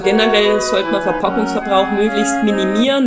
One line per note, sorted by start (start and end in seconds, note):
0.00 0.41 A#3
0.00 0.79 F#4
0.00 0.42 C#5
0.00 0.39 F#5
0.39 0.81 B3
0.39 1.23 B4
0.39 0.80 D#5
0.79 1.22 E3
0.79 1.00 E4
0.79 1.22 G#5
1.00 1.21 D#4
1.22 1.64 F#3
1.22 1.61 C#4
1.22 1.60 A#4
1.22 2.04 F#5
1.60 2.04 G#3
1.60 2.02 C4
1.60 2.83 G#4
2.04 2.44 C#4
2.04 2.47 C#4
2.04 2.45 F5
2.44 2.84 C4
2.44 2.84 D#4
2.44 2.84 D#5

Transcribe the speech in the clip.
generell sollte man Verpackungsverbrauch möglichst minimieren.